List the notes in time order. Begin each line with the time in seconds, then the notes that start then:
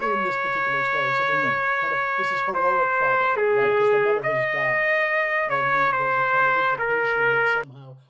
0.00 C#5
2.54 C5
3.36 G#4
4.23 D#5
5.49 C#5
5.92 C5
6.78 A#4